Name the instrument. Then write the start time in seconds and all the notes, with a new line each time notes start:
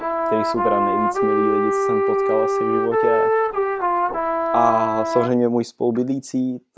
trombone
0.00 E4
0.57 F4
1.14 G4
2.91 A4
3.53 G4
3.80 F4
4.13 E4